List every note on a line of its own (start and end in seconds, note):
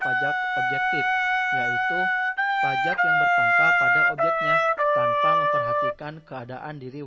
0.00 2.36 F#5
2.36 2.96 G5
2.97 4.16 F5
4.17 4.77 E5
4.78 5.96 D5